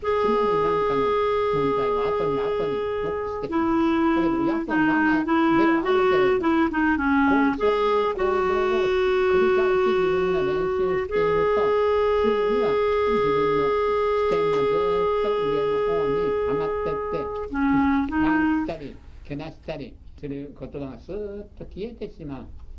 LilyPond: \new Staff \with { instrumentName = "clarinet" } { \time 4/4 \tempo 4 = 103 gis'1~ | gis'2 e'2 | dis'4 e'4 fis'4 e'8 dis'8 | cis'4 gis'4 fis'2~ |
fis'2. gis'4~ | gis'1~ | gis'1~ | gis'2 cis'4 dis'4 | }